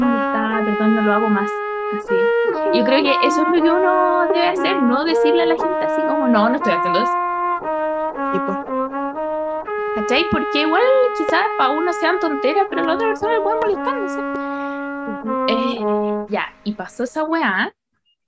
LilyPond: \new Staff \with { instrumentName = "trombone" } { \time 4/4 \tempo 4 = 118 cis'4 gis'2. | ais'4 dis'4 f'4 dis'4~ | dis'4 cis'4 ais4 dis'4~ | dis'4 f'2 dis'4 |
cis'4 c'8 cis'8 dis'4 gis'4~ | gis'1~ | gis'4 cis'4 dis'4 cis'4~ | cis'2 c'4 gis4 | }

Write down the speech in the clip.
molestaba, perdón, no lo hago más. Así. Yo creo que eso es lo que uno debe hacer, no decirle a la gente así como, no, no estoy haciendo eso. Sí, po. ¿Cachai? Porque igual quizás para uno sean tonteras, pero a la otra persona le puede molestar, no sé. Eh, ya, y pasó esa weá.